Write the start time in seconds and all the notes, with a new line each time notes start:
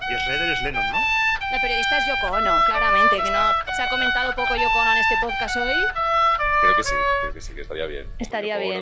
0.00 F#5
0.74 G5
0.93 A5
1.40 G5
2.32 E5
2.73 D5
3.17 E5
3.66 F#5
4.37 G5
4.57 A5
5.28 G5
5.47 F#5
5.95 E5
6.38 D5
6.84 C#5